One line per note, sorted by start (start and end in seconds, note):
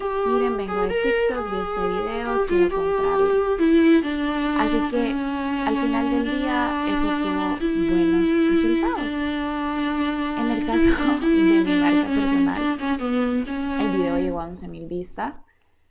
0.00 0.67 G4
0.67 0.89 G#4
0.89 1.34 A#4
1.34 2.24 G#4
2.25 2.47 G4
2.49 2.70 F4
2.70 3.58 G4
3.58 4.02 E4
4.02 4.92 D4
4.93 6.24 C#4
6.24 7.59 D4
7.60 8.94 E4
8.96 10.72 D4
10.72 10.94 E4
10.97 11.20 D4
11.22 11.65 E4
11.65 12.05 D4
12.05 12.50 C#4
12.56 12.78 D4
12.79 12.99 C#4
12.99 13.43 B3
13.46 14.36 C#4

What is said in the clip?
miren, vengo de TikTok, vi este video, quiero comprarles. Así que al final del día eso tuvo buenos resultados. En el caso de mi marca personal, el video llegó a 11.000 vistas,